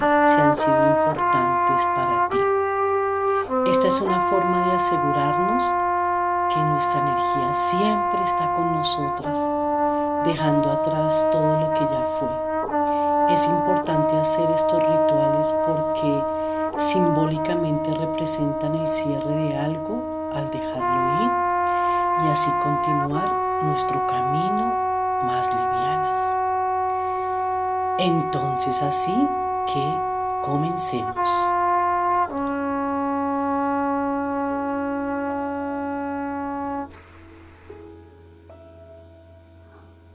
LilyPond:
\new Staff \with { instrumentName = "trombone" } { \time 4/4 \tempo 4 = 52 d'8 dis'8 f'4 g'4 c'8 f'8~ | f'1 | d'4 dis'2 d'4 | dis'2~ dis'8 d'8 dis'4~ |
dis'2 f'2 | fis'1~ | fis'2. f'4 | cis'1 | }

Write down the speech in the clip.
si han sido importantes para ti. Esta es una forma de asegurarnos que nuestra energía siempre está con nosotras, dejando atrás todo lo que ya fue. Es importante hacer estos rituales porque simbólicamente representan el cierre de algo al dejarlo ir y así continuar nuestro camino más livianas. Entonces así que Comencemos.